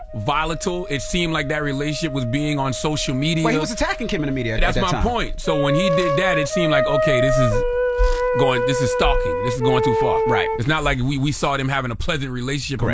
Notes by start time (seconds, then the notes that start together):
0.00 D#5
5.44 C#5
6.48 D#5
7.51 B4
9.59 A4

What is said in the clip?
volatile it seemed like that relationship was being on social media. But he was attacking Kim in the media. That's at my time. point. So when he did that, it seemed like okay, this is going. This is stalking. This is going too far. Right. It's not like we we saw them having a pleasant relationship Correct.